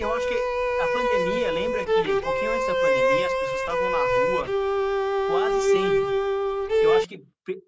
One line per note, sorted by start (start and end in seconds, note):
0.01 1.86 B4
1.86 2.04 A4
2.05 2.22 G4
2.22 3.69 C5
3.69 4.43 B4
4.46 6.68 G4
6.68 7.04 A4